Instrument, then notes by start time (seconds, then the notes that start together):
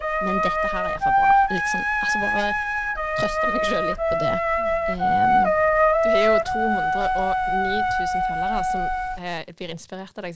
flute
0.00 D#5
1.00 G5
1.47 G#5
2.95 D#5
3.97 E5
4.97 F#5
5.44 D#5
5.92 E5
6.44 F#5